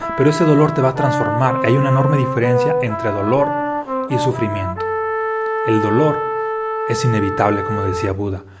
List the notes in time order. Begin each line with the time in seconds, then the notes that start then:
0.00 E4
0.95 D4
1.44 C4
2.40 B3
2.88 E4
3.38 D4
3.86 C4
4.09 D4
4.32 E4
4.76 A4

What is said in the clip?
pero ese dolor te va a transformar. Hay una enorme diferencia entre dolor y sufrimiento. El dolor es inevitable, como decía Buda,